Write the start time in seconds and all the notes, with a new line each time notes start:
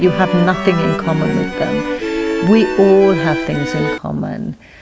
0.00 G3 B3 B4 D5
0.25 F#3 D4
0.50 G3 G4 C#5 E5
0.74 B4
0.99 F#3 C#4 A#4 F#5
1.48 B3 D4 B4
1.99 C#4 E4 A4 A5
2.48 D#4 F#4 B4
2.97 E4 G5
3.48 B3 D#4 F#5
3.73 A4